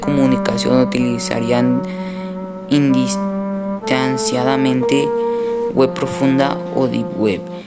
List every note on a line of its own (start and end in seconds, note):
0.01 0.96 G3
0.97 2.87 F#3
2.87 3.80 G3
3.80 4.75 A3
4.79 5.72 A#3
5.72 7.62 F3